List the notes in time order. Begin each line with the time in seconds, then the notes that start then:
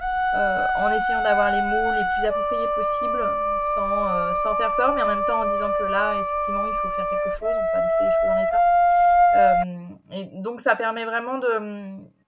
0.00 F#5
2.28 D5
7.40 E5
8.51 F5